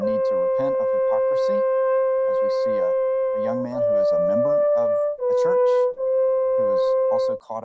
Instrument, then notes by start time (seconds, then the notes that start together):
horn
0.00 C5
3.71 D5
5.18 B4
5.97 C5